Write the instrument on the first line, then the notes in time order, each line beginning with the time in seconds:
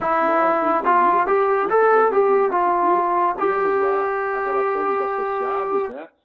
trombone
0.00 E4
0.84 F4
1.26 G4
1.69 A4
2.12 G4
2.51 F4
3.38 G4